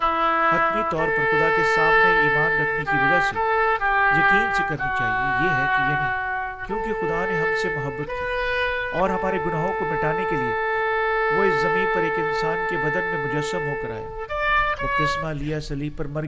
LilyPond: \new Staff \with { instrumentName = "oboe" } { \time 4/4 \tempo 4 = 126 e'2 a'2~ | a'2 g'4 a'4 | g'2 fis'2~ | fis'2 a'2~ |
a'4 b'2 a'4~ | a'1~ | a'1~ | a'2 d''4 cis''4 | }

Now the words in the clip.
حتمی طور پر خدا کے سامنے ایمان رکھنے کی وجہ سے یقین سے کرنی چاہیے، یہ ہے کہ یعنی کیونکہ خدا نے ہم سے محبت کی اور ہمارے گناہوں کو مٹانے کے لیے وہ اس زمین پر ایک انسان کے بدن میں مجسم ہو کر آیا۔ بپتسمہ، لیا، سلیب پر مر